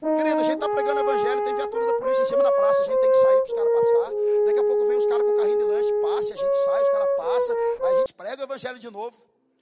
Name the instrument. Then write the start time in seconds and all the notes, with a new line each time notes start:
horn
0.02 D#4
0.58 G#4
1.72 A#4
2.02 C5
2.29 C#5
2.88 C5
3.49 A#4
4.07 G#4
6.35 C#5
7.22 B4
7.47 A#4
7.79 C5